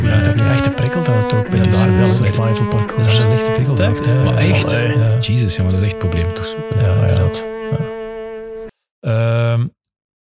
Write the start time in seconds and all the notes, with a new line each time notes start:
0.02 D4
0.37 C#4
0.72 B3
1.47 F#3
2.16 G#3
2.90 A3
3.61 D3
5.07 A3